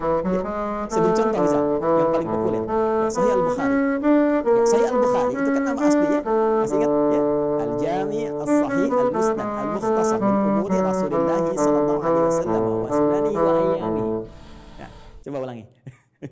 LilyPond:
\new Staff \with { instrumentName = "bassoon" } { \time 4/4 \tempo 4 = 135 e8 fis8 gis4 a4 d4 | e4 a,4 a4 b4 | cis'4 d'4 ais4 b4 | cis'4 d'4 a4 d4~ |
d2. d'8 cis'8 | b8 a8 gis4 a4 g4 | fis4 e4 d4 e4 | a,4 d4 e4 a,4 | }